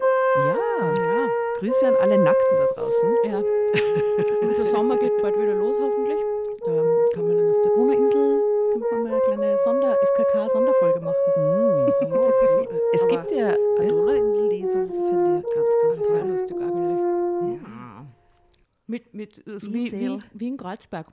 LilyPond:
\new Staff \with { instrumentName = "horn" } { \time 4/4 \tempo 4 = 109 c''4 ais'2 c''4~ | c''4 ais'4 gis'2~ | gis'1 | ais'4 gis'2. |
ais'8 c''8 cis''2 c''4 | cis''2 c''4 ais'4 | gis'2~ gis'8 fis'8 f'4 | ais'4 gis'8 fis'8 f'2 | }